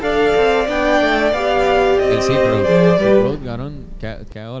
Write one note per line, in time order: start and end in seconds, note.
0.00 0.34 D4
0.00 0.66 A4
0.00 2.32 D5
0.00 0.67 F5
0.35 0.68 C4
0.67 1.00 B3
0.67 1.33 D4
0.67 1.33 G5
1.00 1.32 A3
1.32 1.98 B3
1.32 2.64 G4
1.32 1.98 F5
1.99 2.65 C4
1.99 2.63 D#5
2.32 2.98 C5
2.63 2.97 F3
2.63 2.97 G#4
2.63 3.29 D5
2.97 3.30 G3
2.97 3.32 G4
2.97 3.32 B4